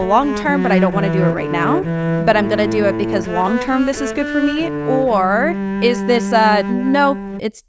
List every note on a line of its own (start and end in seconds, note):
0.00 0.22 A3
0.22 0.45 G#3
0.47 0.92 F#3
0.92 1.37 E3
1.37 1.83 D3
1.83 2.29 E3
2.32 3.25 A2
3.25 3.45 A3
3.45 3.68 B3
3.68 3.91 C#4
3.95 4.15 A3
4.15 4.60 D4
4.60 5.06 D3
5.09 7.40 G3